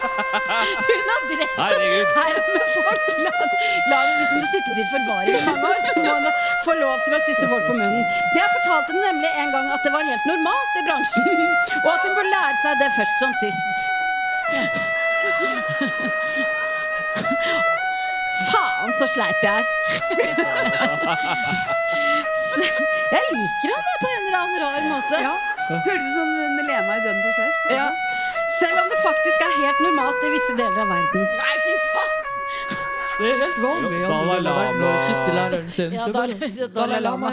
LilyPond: \new Staff \with { instrumentName = "trumpet" } { \time 4/4 \tempo 4 = 54 c''4. d''8 dis''4 f''4 | g''4 f''4 dis''4 f''4 | fis''4 gis''4 f''8 fis''8 gis''4 | fis''4 e''4 dis''4. e''8 |
fis''4 dis''4 e''4 fis''8 e''8 | dis''4 gis''2 fis''4 | e''4 fis''8 e''8 dis''8 cis''8 b'8 cis''8 | dis''4 cis''2 b'4 | }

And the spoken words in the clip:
Hun har drept Herregud. en haug med folk! La, la, hvis hun har sittet i forvaring i mange år, så må hun få lov til å kysse folk på munnen. Jeg fortalte henne nemlig en gang at det var helt normalt i bransjen, og at hun bør lære seg det først som sist. Faen, så sleip jeg er. Så, jeg liker han på en eller annen rar måte. Ja. Hørtes ut som Lema i Døden på Sløs. Ja. Selv om det faktisk er helt normalt i visse deler av verden. Nei, fy faen! Det er helt vanlig i Jo, Dalai Lama. sin. Ja, Dalai, Dalai Lama.